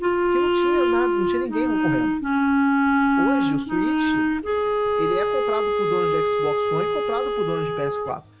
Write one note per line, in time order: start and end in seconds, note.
0.00 1.48 F4
1.48 2.20 D#4
2.20 3.66 C#4
3.66 4.40 D#4
4.42 8.13 G#4